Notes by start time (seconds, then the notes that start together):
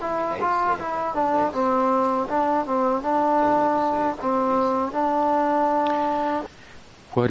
0.00 E4
0.40 F4
0.79 E4
1.14 D4
1.52 C4
2.29 D4
2.66 C4
3.02 D4
4.21 C4
4.92 D4